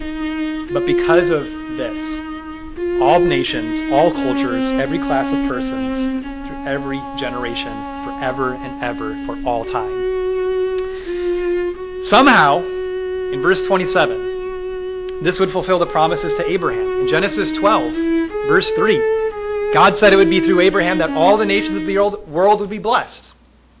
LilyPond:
\new Staff \with { instrumentName = "viola" } { \time 4/4 \tempo 4 = 87 dis'4 f'4 dis'2 | f'4 dis'4 cis'8 c'8 cis'4 | c'4 cis'2.~ | cis'2 fis'2 |
f'4 fis'2.~ | fis'2. gis'4 | fis'4 dis'4 e'8 gis'8 a'4 | gis'4 e'4 dis'8 cis'8 dis'4 | }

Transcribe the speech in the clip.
But because of this, all nations, all cultures, every class of persons, through every generation, forever and ever, for all time. Somehow, in verse 27, this would fulfill the promises to Abraham. In Genesis 12, verse 3, God said it would be through Abraham that all the nations of the world would be blessed.